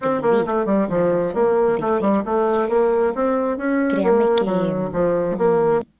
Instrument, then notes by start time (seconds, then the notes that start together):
bassoon
0.01 C4
0.22 A#3
0.46 A3
0.65 G3
0.89 F3
1.34 A#3
1.80 A3
2.00 G3
2.25 A3
2.68 A#3
3.14 C4
3.57 C#4
4.03 A#3
4.45 F#3
4.93 F3
5.38 A#3